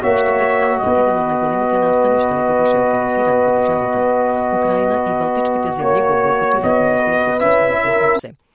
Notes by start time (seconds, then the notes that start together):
0.00 A#3 F#4 C#5 E5
0.78 D#5
0.84 B3 B4
5.79 A#3 C#5
6.62 B3 D#5
6.99 B4
7.39 C#4 E4 E5
7.83 A#4